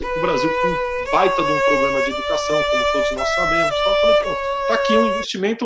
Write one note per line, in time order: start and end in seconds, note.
0.02 1.05 B4
1.05 2.10 C#5
2.10 3.15 D5
3.18 3.70 E5
3.70 4.22 D5
4.23 5.24 C#5